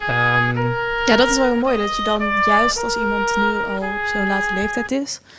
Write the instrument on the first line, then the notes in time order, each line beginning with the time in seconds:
oboe
0.00 G#4
0.55 A#4
1.65 D#5
2.19 D5
2.75 A#4
3.80 G#4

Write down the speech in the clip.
Ehm, Ja, dat is wel heel mooi. Dat je dan juist als iemand nu al op zo'n late leeftijd is...